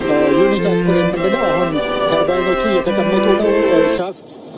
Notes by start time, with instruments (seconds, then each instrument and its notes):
0.00 cello C4, viola E4, violin G4 C5
0.56 cello F3, viola F4, violin A4
0.85 violin B4 D5
1.14 cello C4, viola G4, violin C5 E5
1.71 cello B3, violin D5
2.27 cello C4, violin C5 E5
2.84 cello G3, violin B4 D5
3.14 viola F4
3.40 cello A3, viola E4, violin A4 C5